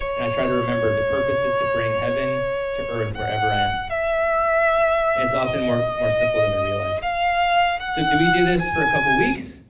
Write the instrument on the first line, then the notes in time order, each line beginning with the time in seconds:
violin
0.00 C#5
3.14 F#5
3.89 E5
5.45 D#5
7.01 F5
7.79 F#5
8.59 G#5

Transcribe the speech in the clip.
And I try to remember the purpose is to bring heaven to earth wherever I am. And it's often more, more simple than we realize. So, do we do this for a couple weeks?